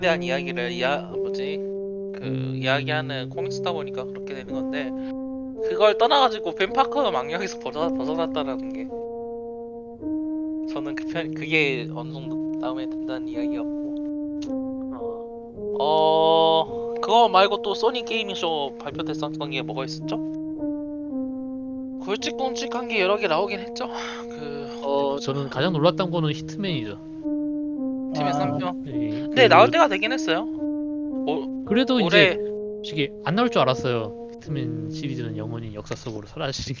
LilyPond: \new Staff \with { instrumentName = "tuba" } { \time 4/4 \tempo 4 = 54 f4 g4 c4 g4 | c'4 a4 ais4 c'4 | ais4 dis'4 dis4 dis'4 | d'4 c'8 ais8 gis4 ais4~ |
ais4 dis4 dis'8 d'8 c'4 | ais2. dis4 | dis'8 d'8 c'4 d'4 dis'8 d'8 | c'8 ais8 gis4 ais4 dis4 | }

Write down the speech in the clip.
대한 이야기를 이야 뭐지 그 이야기하는 코믹스다 보니까 그렇게 되는 건데 그걸 떠나가지고 벤 파커가 망령에서 벗어 벗어났다라는 게 저는 그편 그게 어느 정도 마음에 든다는 이야기였고 어 그거 말고 또 소니 게이밍쇼 발표됐었던 게 뭐가 있었죠? 굵직굵직한 게 여러 개 나오긴 했죠. 그어 저는 가장 놀랐던 거는 히트맨이죠. 팀의 아, 상표. 예, 근데 그- 나올 때가 되긴 했어요. 그래도 이제 올해 솔직히 안 나올 줄 알았어요. 히트맨 시리즈는 영원히 역사 속으로 사라지는